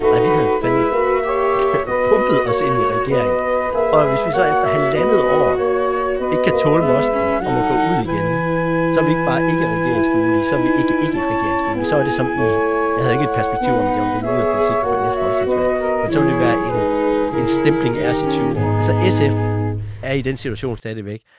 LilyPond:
<<
  \new Staff \with { instrumentName = "flute" } { \time 4/4 \tempo 4 = 97 b'4 e''2 dis''4 | cis''4 dis''4 e''4 fis''8 e''8 | dis''4 cis''4 dis''4 e''4 | fis''4 gis''2.~ |
gis''2 a''4 gis''4~ | gis''4 fis''2 e''4 | fis''8 e''8 dis''4 cis''4 b'4 | ais'2 gis'2 | }
  \new Staff \with { instrumentName = "saxophone" } { \time 4/4 fis'4 b'4 cis''4 b'4 | cis''4 b'2 cis''4 | b'4 cis''4 b'2 | a'4 b'2.~ |
b'2 cis''4 gis'4 | cis''2 b'4 cis''4~ | cis''4 b'8 ais'8 gis'2~ | gis'4 g'4 dis'2 | }
  \new Staff \with { instrumentName = "viola" } { \time 4/4 dis'4 e'8 fis'8 g'4 fis'4~ | fis'2 gis'4 fis'4~ | fis'2. b8 cis'8 | dis'4 e'2.~ |
e'1~ | e'2 dis'4 gis'4 | fis'2 e'4 dis'4 | e'4 dis'8 cis'8 b2 | }
  \new Staff \with { instrumentName = "tuba" } { \time 4/4 a4 gis8 ais4. b4 | ais4 b4 ais8 gis8 ais4 | b4 ais4 b8 ais8 gis4 | fis4 e2. |
e'4 dis'4 cis'4 b4 | a2 b2 | ais4 b4 e8 fis8 gis4 | cis4 dis4 gis,2 | }
>>